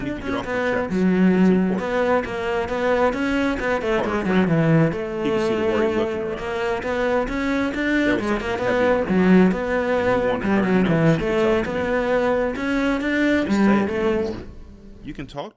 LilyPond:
\new Staff \with { instrumentName = "cello" } { \time 4/4 \tempo 4 = 134 d'8 cis'8 b4 fis2 | b4 ais4 b4 cis'4 | b8 a8 gis8 fis8 e4 a4~ | a2~ a16 ais4 b8.~ |
b16 cis'4 d'4 gis8 ais8 b8.~ | b16 fis4 b2 g8 fis16~ | fis16 e8. a4 b2 | cis'4 d'4 g4 a4 | }